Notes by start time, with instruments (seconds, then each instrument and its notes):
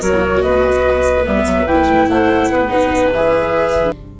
0.00 bassoon F#3, viola F#4, clarinet A#4, flute C#5
0.41 bassoon B3, clarinet B4, flute D#5
1.25 bassoon G3, viola B3, flute E5
1.46 bassoon F#3
1.66 bassoon E3, viola E4, flute G5
2.08 bassoon A3, clarinet C5, flute F#5
2.50 bassoon B3, clarinet B4
2.68 viola D#4
3.12 bassoon E3, viola G#4, flute E5